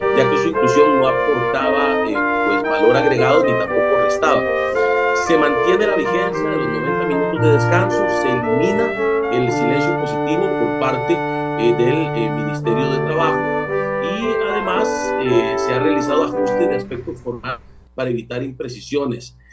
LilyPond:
<<
  \new Staff \with { instrumentName = "trumpet" } { \time 4/4 \tempo 4 = 114 d''4 c''4 d''4 dis''4 | f''4 g''4 f''8 dis''8 d''4 | dis''4 f''4 d''4 dis''8 d''8 | c''2 ais'4 d''4 |
e''4. f''4. fis''4~ | fis''1 | d''2. c''4 | b'4 a'2 g'4 | }
  \new Staff \with { instrumentName = "horn" } { \time 4/4 ais'4 c''4. ais'8 a'4 | ais'2 c''4 d''4 | c''2 ais'2~ | ais'4 a'4 f'2 |
ais'4 a'2.~ | a'1 | fis'4 g'8 a'8 b'4 a'4~ | a'8 g'2 fis'8 d'4 | }
  \new Staff \with { instrumentName = "trombone" } { \time 4/4 g'4 f'2 dis'4 | f'4 dis'8 d'8 c'4 g'4~ | g'4 f'2 dis'8 f'8 | g'4 f'8 dis'8 d'2~ |
d'4 cis'4 d'2~ | d'1 | a4 d'4 g'4. fis'16 e'16 | d'4 e'4 d'8 c'8 b4 | }
  \new Staff \with { instrumentName = "tuba" } { \time 4/4 g4 a4 ais4 c'4 | d'4 dis'4 a4 b4 | c'8 ais8 a4 ais8 a8 g8 f8 | dis4 f4 ais,4 ais4 |
a8 g8 a4 d2~ | d1~ | d4 b4 g4 a4 | b4 cis'4 d'4 g4 | }
>>